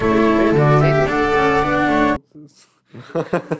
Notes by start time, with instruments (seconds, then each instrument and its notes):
0.00 double bass A3, cello E4, viola A4, flute C#5
0.52 double bass D3, cello F#4, flute D5
0.80 cello G4, flute E5
1.04 double bass D4, cello A4, viola D5, flute F#5
1.35 double bass C#4
1.62 double bass B3, cello D4
1.88 double bass A3, viola C#5